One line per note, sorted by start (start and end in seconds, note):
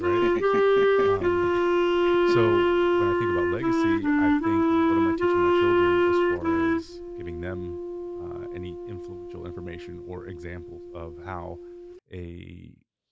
0.00 0.39 F4
0.39 1.19 G4
1.20 3.59 F4
3.59 3.99 E4
4.00 4.40 D4
4.40 5.17 E4
5.17 6.37 F4
6.41 6.80 E4
6.80 11.99 F4